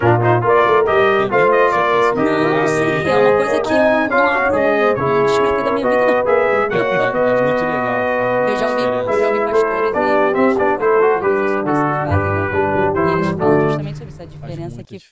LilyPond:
<<
  \new Staff \with { instrumentName = "trumpet" } { \time 4/4 \tempo 4 = 139 ais'8 c''8 d''4 dis''4 f''8 dis''8 | d''4 dis''2.~ | dis''8 gis''4 f''4 dis''4 cis''8~ | cis''4. dis''4 e''4 fis''8~ |
fis''8 dis''2.~ dis''8~ | dis''4 e''4 c''4 d''4 | e''8 d''8 c''4 b'4 a'4 | b'2 c''4 d''4 | }
  \new Staff \with { instrumentName = "horn" } { \time 4/4 f'4 ais'2 c''4 | ais'2. c''4 | cis''8 dis''4 cis''4. c''8 gis'8~ | gis'4 ais'8 b'2 cis''8~ |
cis''8 b'2.~ b'8~ | b'2 a'4 g'4~ | g'4 a'4 d'2~ | d'4 g'2 fis'4 | }
  \new Staff \with { instrumentName = "trombone" } { \time 4/4 d'8 dis'8 f'4 g'4 f'4~ | f'4 g'2 gis'4~ | gis'8 dis'4 f'8 fis'8 gis'4 e'8~ | e'4. fis'4 gis'4 fis'8~ |
fis'1~ | fis'4 e'2 d'4 | c'8 d'8 e'8 fis'8 g'4 fis'4 | g'4 d'4 e'8 g8 a4 | }
  \new Staff \with { instrumentName = "tuba" } { \time 4/4 ais,4 ais8 a8 g4 a4 | ais4 dis2 gis4 | ais8 c'4 cis'4 gis4 cis8~ | cis8 cis'4 b4 ais8 gis8 ais8~ |
ais8 b2.~ b8~ | b4 gis4 a4 b4 | c'8 b8 a4 g4 d4 | g,4 g8 fis8 e4 d4 | }
>>